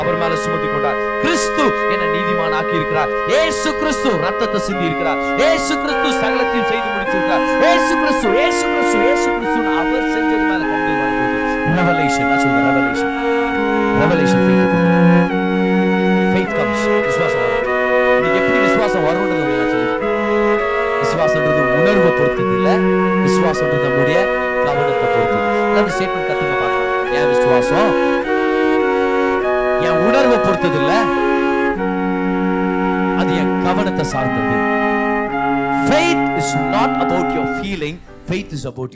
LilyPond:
<<
  \new Staff \with { instrumentName = "trumpet" } { \time 4/4 \tempo 4 = 51 dis''1 | f''4 g''4 gis''4 f''4 | fis''4 gis''4 f''4 fis''4 | gis''4 fis''4 e''4 dis''8 e''8 |
fis''4 e''4 dis''4 cis''4 | dis''4 f''4 fis''4 gis''4 | fis''4 gis''2 fis''4~ | fis''4 dis''4 f''2 | }
  \new Staff \with { instrumentName = "flute" } { \time 4/4 c''1 | cis''2 c''4 ais'4~ | ais'4 gis'2 ais'4 | b'4 ais'4 b'2~ |
b'4. cis''8 dis''8 b'8 ais'4 | b'2 cis''4 b'4 | ais'4 dis''4 cis''8 gis'8 ais'4~ | ais'4 gis'2. | }
  \new Staff \with { instrumentName = "clarinet" } { \time 4/4 gis'1~ | gis'4 ais'4 dis'4 f'4 | dis'2 cis'2~ | cis'2 gis'4 fis'4~ |
fis'8 gis'16 a'16 gis'4 fis'2~ | fis'4 gis'4 fis'4. f'8 | fis'2 f'4 cis'4~ | cis'4 c'4 cis'4 c'4 | }
  \new Staff \with { instrumentName = "cello" } { \time 4/4 gis1 | cis'4 c'8 ais8 c'4 d'4 | dis'4 c'4 cis'4 ais8 gis8 | fis8 f8 fis4 gis8 ais8 b8 cis'8 |
dis'4 gis8 ais8 b4 fis4 | b4 ais8 gis8 ais4 b8 cis'8 | dis'8 cis'8 b4 cis'4 fis4~ | fis4 gis4 cis2 | }
>>